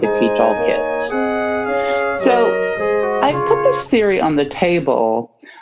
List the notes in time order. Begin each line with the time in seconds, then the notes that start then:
0.00 G#3 D#4 C5 G#5
0.56 A#3 C#5
1.08 C4 G#4 D#5 F#5
1.65 C#4 C#5 F5
2.19 F#3 A#4 D#5
2.76 G#3 G#4 C5
3.02 F#4
3.28 C#3 F4 G#4 C#5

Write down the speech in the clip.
to teach all kids. So I put this theory on the table.